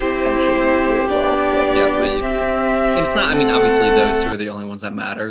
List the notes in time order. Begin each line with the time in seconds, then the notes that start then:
0.00 C4 E4 G4 C5
1.08 B3 D4 D5
2.20 C4 E5
3.25 A3 A4 F#5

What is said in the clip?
tension really well throughout the yeah, movie. I agree. And it's not, I mean, obviously those two are the only ones that matter.